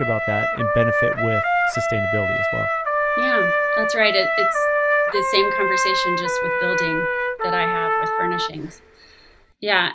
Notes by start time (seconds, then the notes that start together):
0.00 E5
0.58 D5
1.16 E5
1.43 F5
1.73 E5
2.85 D5
4.00 E5
4.54 D5
5.14 C5
6.23 B4
7.39 A4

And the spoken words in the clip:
about that and benefit with sustainability as well. Yeah, that's right. It, it's the same conversation just with building that I have with furnishings. Yeah,